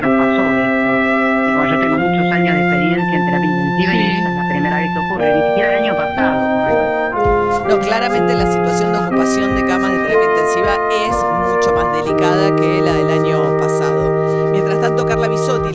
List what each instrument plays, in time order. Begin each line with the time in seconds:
0.00 tuba C4, trombone G4, horn C5, trumpet E5
1.98 tuba F3, trombone F4, trumpet F5
2.97 trumpet A5
5.16 tuba A#3, horn D5, trumpet G5
6.15 tuba C4, trombone D#4, horn C5
6.67 tuba A#3
7.11 tuba G#3, trombone F4, trumpet F5
7.64 tuba G3, trombone G4
8.09 trombone G#4
8.15 tuba F3
9.09 tuba C4, trombone G4, trumpet D#5
10.07 tuba A3, trombone F4
11.06 tuba A#3, horn A#4, trumpet D5
12.05 tuba D#3, trombone G4, trumpet D#5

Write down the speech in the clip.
nos pasó esto. Como yo tengo muchos años de experiencia en terapia intensiva y esta es la primera vez que ocurre, ni siquiera el año pasado ocurrió esto. No, claramente la situación de ocupación de camas de terapia intensiva es mucho más delicada que la del año pasado. Mientras tanto, Carla Bisotti,